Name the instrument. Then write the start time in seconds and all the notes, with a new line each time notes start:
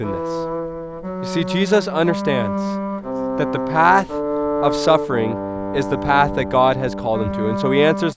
bassoon
0.01 E3
1.02 F#3
2.03 G3
3.02 C3
4.07 D3
5.07 G2
7.12 G3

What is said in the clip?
in this. You see, Jesus understands that the path of suffering is the path that God has called him to. And so he answers